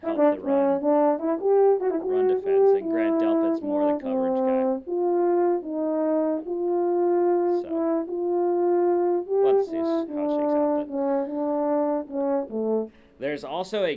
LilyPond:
\new Staff \with { instrumentName = "horn" } { \time 4/4 \tempo 4 = 149 e'8 d'8 cis'4 d'4 e'8 g'8~ | g'8 fis'16 e'16 fis'4 g'4 e'4~ | e'4 d'4 c'2 | f'2 dis'2 |
f'2. e'4 | f'2. g'4 | e'4 d'2 cis'4 | d'2 cis'4 a4 | }